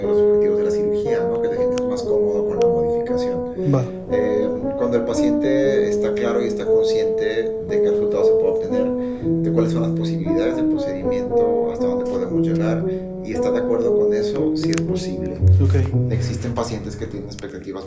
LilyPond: \new Staff \with { instrumentName = "tuba" } { \time 4/4 \tempo 4 = 117 gis2 ais4 b4 | gis4 ais4 b4 fis4 | b4 cis'4 d'4 gis4~ | gis4 a2 gis4 |
a4 b4 e2 | e'8 dis'8 cis'8 b8 ais4 b4 | e4 fis4 b4 gis4 | dis8 e8 fis4 fis,4 b,4 | }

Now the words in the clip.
de los objetivos de la cirugía, ¿no? Que te sientas más cómodo con la modificación. Eh, cuando el paciente está claro y está consciente de qué resultado se puede obtener, de cuáles son las posibilidades del procedimiento, hasta dónde podemos llegar y está de acuerdo con eso, si es posible. Okay. Existen pacientes que tienen expectativas